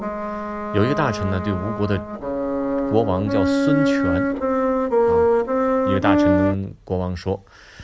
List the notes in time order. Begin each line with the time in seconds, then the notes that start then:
0.00 G#3
2.20 C#3
3.25 C#4
4.39 C4
4.89 A#3
5.46 C4
6.01 D4